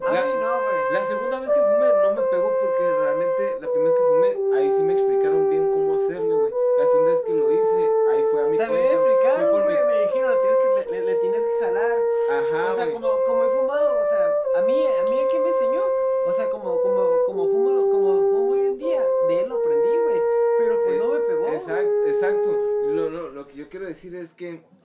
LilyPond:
\new Staff \with { instrumentName = "horn" } { \time 4/4 \tempo 4 = 83 c''2 d''4 c''4~ | c''4 b'4 g'2~ | g'8 a'8 b'4 a'2 | c''4 d''4 c''4 ais'4~ |
ais'2 c''4 d''4 | c''2. b'4 | g'2 c''4 ais'4~ | ais'2 gis'2 | }